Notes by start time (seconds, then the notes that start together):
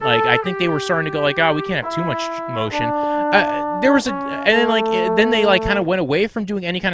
0.00 A4
0.43 G4
1.83 E4
2.71 D4
4.05 C#4
4.50 A3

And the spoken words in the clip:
Like I think they were starting to go like, oh, we can't have too much motion. Uh, there was a, and then like eh, then they like kind of went away from doing any kind